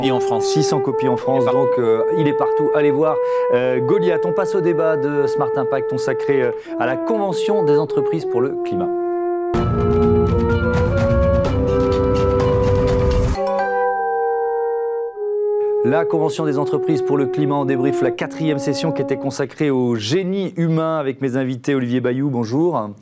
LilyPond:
\new Staff \with { instrumentName = "horn" } { \time 4/4 \tempo 4 = 99 g'4. a'8 b'4 a'4~ | a'4 b'4 a'2~ | a'2. e'4 | a'4 gis'8 fis'8 f'2 |
gis'4 ais'8 b'8 cis''4 b'4~ | b'2 cis''8 b'8 ais'4~ | ais'4 gis'2 fis'4~ | fis'4 f'4 cis'2 | }